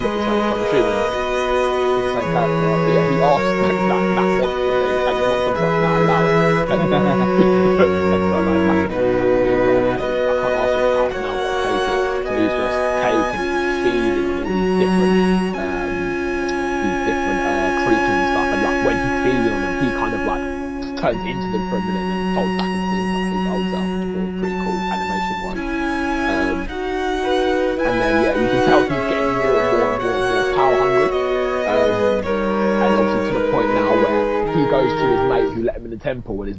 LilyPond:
<<
  \new Staff \with { instrumentName = "violin" } { \time 4/4 \tempo 4 = 54 dis''2 cis''2 | dis''4 e''4 cis''2 | b'4 dis''4 fis''4 gis''4~ | gis''4 ais''4 gis''2~ |
gis''2. ais''4~ | ais''2 a''4 gis''4 | fis''4 gis''8 fis''8 e''4 fis''8 e''8 | dis''4 cis''4 b'4 ais'4 | }
  \new Staff \with { instrumentName = "flute" } { \time 4/4 b'2. ais'4 | b'2. ais'4 | fis'4 b'4 cis''4 dis''4 | cis''1~ |
cis''1~ | cis''1~ | cis''8 b'4. cis''2~ | cis''8 b'8 ais'4. gis'4 g'8 | }
  \new Staff \with { instrumentName = "viola" } { \time 4/4 gis'4 fis'4 gis'4 fis'4~ | fis'4 gis'4 fis'4. e'8 | dis'4 fis'2. | f'4 fis'4 f'2~ |
f'2. fis'4~ | fis'2. e'4 | fis'4 e'8 fis'8 gis'4 fis'4~ | fis'8 gis'8 dis'2. | }
  \new Staff \with { instrumentName = "cello" } { \time 4/4 gis8 ais8 b4 e4 fis4 | b4 e4 fis4 fis,4 | b,4 b4 ais4 b4 | cis'4 fis4 cis'2~ |
cis'2. fis4~ | fis2. cis'4 | dis'4 e'8 dis'8 cis'8 b8 ais4 | b4 g4 gis4 dis4 | }
>>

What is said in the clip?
look the same. So I'm assuming it's the same character. But yeah, he asked that that, that monster thing, and the monster was like, "Nah, allow it," and uh, and started like attacking him in that. So then he was like, "Okay, I can't ask for this power now. I've got to take it." So he's just taking it, and feeding on all these different. um these different uh creatures and stuff and like when he's feeding on them he kind of like turns into them for a minute and then folds back into his his old self which I thought was pretty cool animation wise um and then yeah you can tell he's getting more and more and more and more power hungry um and obviously to the point now where he goes to his mate who let him in the temple and his